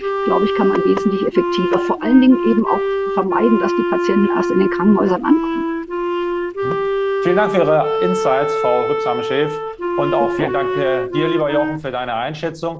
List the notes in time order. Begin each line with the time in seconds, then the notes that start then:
0.00 G4
1.32 F4
1.97 D#4
2.28 F4
2.63 G4
3.26 F4
5.19 E4
5.87 F4
6.54 G4
7.79 A4
9.78 F4
10.44 F#4
11.09 F4
11.44 D#4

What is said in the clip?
glaube ich, kann man wesentlich effektiver, vor allen Dingen eben auch vermeiden, dass die Patienten erst in den Krankenhäusern ankommen. Vielen Dank für Ihre Insights, Frau Rübsame-Schäf. Und auch vielen Dank dir, lieber Jochen, für deine Einschätzung.